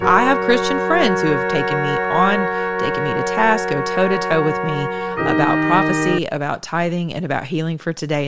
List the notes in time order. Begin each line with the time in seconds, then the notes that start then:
0.00 F#3 F#4 A#4 C#5
5.16 D#3 G4 D#5